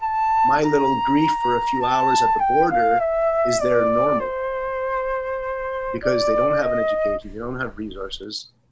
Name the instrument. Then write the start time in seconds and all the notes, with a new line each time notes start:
flute
0.00 A5
0.62 A#5
1.81 A5
2.39 G5
2.70 F5
2.99 E5
3.60 D5
4.20 C5
6.02 D5
6.61 D#5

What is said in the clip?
my little grief for a few hours at the border is their normal because they don't have an education, they don't have resources,